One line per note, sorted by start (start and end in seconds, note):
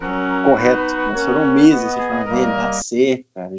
0.00 0.55 F#3
0.00 0.56 C#4
0.00 1.97 F#4
0.00 0.54 A#4
0.54 1.12 B3
0.54 1.13 D#4
0.54 1.11 B4
1.12 1.69 A#3
1.12 1.69 C#4
1.12 1.69 C#5
1.69 2.25 B3
1.69 2.26 B3
1.69 2.82 D#5
1.97 2.24 G#4
2.24 2.82 G3
2.24 2.82 A#3
2.24 2.81 A#4